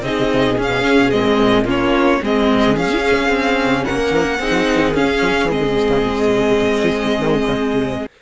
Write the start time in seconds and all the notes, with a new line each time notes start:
0.00 C4 D#4 G#4 D#5
0.57 C#4 F5
1.10 G#3 C4 D#5
1.63 A#3 C#4 F4 C#5
2.22 G#3 C4 G#4 D#5
2.76 C#4 F5
3.28 C4
3.84 A#3 A#4 F#5
4.38 C4 D#4 G#4
4.94 C#4 F5
5.49 G#3 C4 D#5